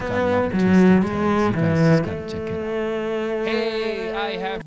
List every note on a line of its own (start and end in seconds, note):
0.00 0.50 B3
0.53 1.02 F#3
1.02 1.53 G#3
1.54 2.04 E3
2.04 4.60 A3